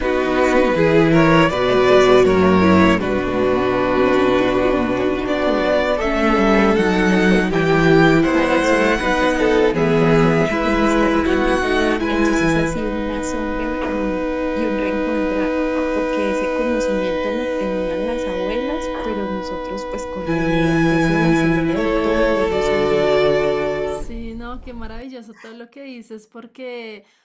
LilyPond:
<<
  \new Staff \with { instrumentName = "violin" } { \time 4/4 \tempo 4 = 80 b'4. cis''8 d''4 cis''4 | b'2. d''4 | e''4 fis''4 g''4 fis''4~ | fis''4 e''2 fis''4 |
gis''4 fis''2.~ | fis''1~ | fis''2. gis''4~ | gis''4 cis''4 d''2 | }
  \new Staff \with { instrumentName = "violin" } { \time 4/4 fis'4 gis'8 ais'8 b'4 ais'4 | fis'1 | a'2 g'4 c''4 | b'8 a'8 gis'4 b'4 fis'4 |
b'1~ | b'1~ | b'1~ | b'4 a'2. | }
  \new Staff \with { instrumentName = "viola" } { \time 4/4 dis'4 e'4 fis'4. e'8 | d'1 | cis'4 dis'4 e'2 | dis'4 b4 e'4. dis'8 |
e'4 dis'2.~ | dis'1~ | dis'2. e'4~ | e'2 fis'2 | }
  \new Staff \with { instrumentName = "cello" } { \time 4/4 b4 e4 b,4 fis,4 | b,2. b4 | a8 g8 fis4 e4 b8 a8 | b4 e4 gis4 b8 a8 |
gis8 e8 b2.~ | b1~ | b2. e4~ | e4 a4 d2 | }
>>